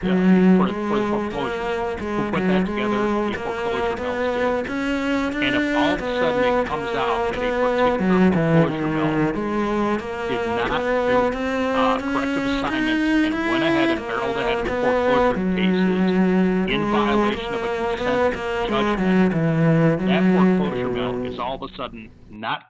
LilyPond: \new Staff \with { instrumentName = "cello" } { \time 4/4 \tempo 4 = 90 fis4 gis4 ais4 gis8 fis8 | gis4 ais4 b4 cis'4 | d'4 b4 ais4 b4 | fis8 e8 dis4 gis4 ais4 |
b4 c'4 cis'4 dis'4 | e'4 ais4 b4 fis4~ | fis4 gis4 ais4 b8 ais8 | gis8 fis8 e4 fis4 b,4 | }